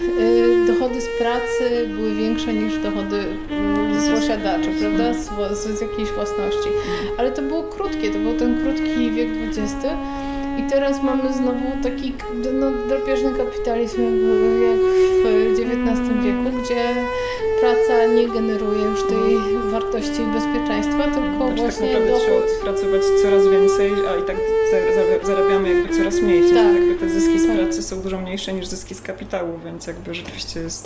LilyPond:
\new Staff \with { instrumentName = "viola" } { \time 4/4 \tempo 4 = 69 f'4 ais'4 dis'2 | d'4 dis'4 gis'2~ | gis'4 dis'2 cis'4~ | cis'2 gis'2 |
fis'2 b4 b'4 | a'4 g'2 d'4~ | d'4 a'4 g'2 | a'4 g'8 f'16 e'16 f'4 e'4 | }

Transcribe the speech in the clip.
y, dochody z pracy były większe niż dochody z posiadaczy, prawda, z, z, z jakiejś własności. Mhm. Ale to było krótkie, to był ten krótki wiek XX i teraz mamy znowu taki no, drapieżny kapitalizm jak, jak w XIX wieku, gdzie praca nie generuje już tej mhm. wartości i bezpieczeństwa, tylko znaczy, tak właśnie tak dochód. trzeba pracować coraz więcej, a i tak zarabiamy jakby coraz mniej. W sensie tak. jakby te zyski z tak. pracy są dużo mniejsze niż zyski z kapitału, więc jakby rzeczywiście jest...